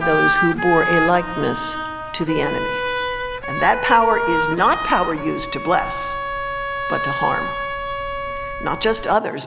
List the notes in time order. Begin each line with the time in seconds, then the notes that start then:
0.00 G4
0.57 G#4
1.12 D#4
2.27 B4
3.42 C#5
3.70 B4
4.00 A#4
4.56 D#5
5.16 C#5